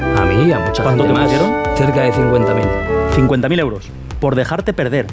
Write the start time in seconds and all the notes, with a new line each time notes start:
0.00 E4 G4 B4 G5
0.48 C#4 E4 A4 A5
0.75 G5
0.95 D4 F#5
1.65 C#4
1.89 B3 B4
2.14 A3
2.38 G3 E5
2.85 A3 C#4 A4
3.09 G4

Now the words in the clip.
A mí y a mucha ¿Cuánto gente te más. ofrecieron? Cerca de 50.000. 50.000 euros. Por dejarte perder.